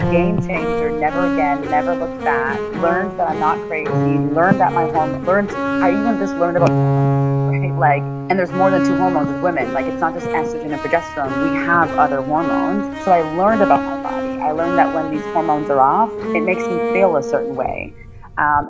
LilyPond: \new Staff \with { instrumentName = "double bass" } { \time 4/4 \tempo 4 = 109 f4 ais4 cis'4 c'4 | ais8 gis8 fis4 gis4 cis4 | c'8 ais8 c'8 gis8 cis'2 | cis2.~ cis8 cis'8~ |
cis'4. c'4 ais4 dis'8~ | dis'8 cis'4 c'4 cis'4 dis'8~ | dis'8 cis'4 c'4 cis'4 gis8~ | gis4. a8 ais2 | }